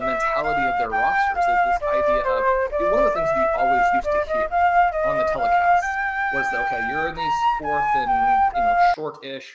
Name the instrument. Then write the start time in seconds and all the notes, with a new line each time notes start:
flute
0.00 E5
0.43 F5
0.91 G5
1.35 F5
1.81 D5
2.24 C5
2.71 D5
3.15 E5
3.57 F5
4.03 D5
4.27 D#5
4.49 F5
4.92 D#5
5.37 F5
5.81 G5
7.16 A#5
7.63 G#5
8.06 G5
8.52 F5